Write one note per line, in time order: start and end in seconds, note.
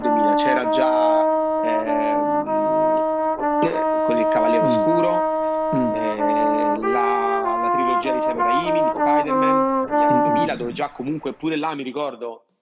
0.00 0.61 D4
0.61 1.84 D#4
1.84 2.45 D4
2.45 3.38 D#4
3.40 3.71 D4
3.71 6.17 D#4
6.17 6.79 D4
6.82 7.44 G4
7.44 8.04 F4
8.04 8.35 D#4
8.38 8.64 F4
8.64 8.95 D#4
8.96 9.26 D4
9.26 9.88 C4
9.88 10.50 D4